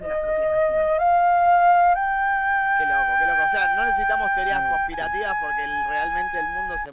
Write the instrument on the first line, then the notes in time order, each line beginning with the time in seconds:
flute
0.00 D#5
0.98 F5
1.94 G5
4.91 G#5